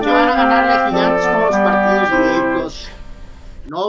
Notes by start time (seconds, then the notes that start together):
0.00 D4 D5 F5
0.06 B3
0.31 C4 G4
0.90 F3 A4 D5
1.20 B3
1.34 A3
1.49 G3 B3 G4
2.08 C3 E4 C5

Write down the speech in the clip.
que van a ganarle a Gigantes todos los partidos directos. No